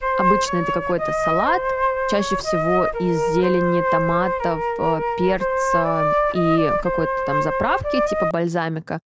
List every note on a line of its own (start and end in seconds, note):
0.01 0.45 C5
0.45 0.94 C#5
0.97 1.45 D#5
1.45 2.17 C5
2.17 2.42 C#5
2.44 2.93 D#5
2.93 3.42 A#4
3.42 4.39 C5
4.39 5.36 A#4
5.39 5.84 C5
5.84 6.33 D5
6.34 6.57 D#5
6.57 6.82 D5
6.84 7.82 C5
7.83 8.06 D5
8.06 8.31 D#5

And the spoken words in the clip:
Обычно это какой-то салат, чаще всего из зелени, томатов, э, перца и какой-то там заправки типа бальзамика,